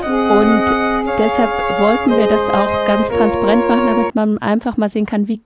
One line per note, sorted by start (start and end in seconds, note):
0.00 1.03 C4
0.00 1.02 D#5
0.00 1.03 F#5
0.06 3.09 G#4
1.03 2.05 C#4
1.03 2.08 C#5
1.03 2.07 F5
2.07 3.09 G#3
2.07 3.09 C5
2.07 3.09 D#5
3.09 4.10 A#3
3.09 4.10 F4
3.09 4.10 A#4
3.09 4.10 C#5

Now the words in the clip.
Und deshalb wollten wir das auch ganz transparent machen, damit man einfach mal sehen kann, wie,